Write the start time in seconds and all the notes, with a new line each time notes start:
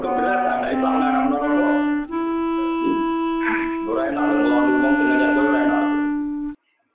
0.00 B3
0.68 C4
1.37 D4
2.08 E4
4.12 D4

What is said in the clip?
keberatan. Nah, Islam ngaram nopo. Ora enak lho ngeloni wong dengan kowe ora enak.